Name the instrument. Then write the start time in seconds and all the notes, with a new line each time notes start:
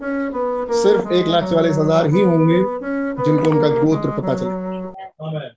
bassoon
0.00 C#4
0.31 B3
0.67 A#3
1.03 G#3
1.39 F#3
2.10 B3
2.80 C#4
3.15 B3
3.50 A#3
3.90 G#3
4.21 F#3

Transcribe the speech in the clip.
सिर्फ़ एक लाख चवालीस हज़ार ही होंगे जिनको उनका गोत्र पता चले।